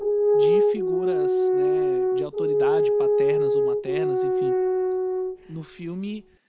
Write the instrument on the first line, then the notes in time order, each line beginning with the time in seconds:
horn
0.00 G#4
0.75 F#4
2.33 G#4
3.84 F#4